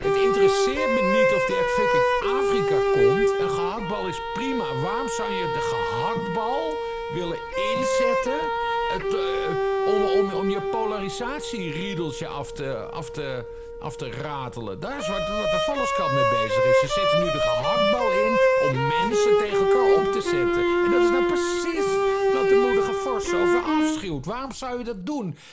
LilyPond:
\new Staff \with { instrumentName = "violin" } { \time 4/4 \tempo 4 = 80 g'4 c''4 b'4 g'4~ | g'4 ais'2.~ | ais'2 c''4 ais'4 | g'2. ais'4~ |
ais'1 | dis''4 cis''4 c''8 d''8 dis''8 d''8 | c''4 ais'8 gis'8 g'4 f'4~ | f'4 g'2 f'8 dis'8 | }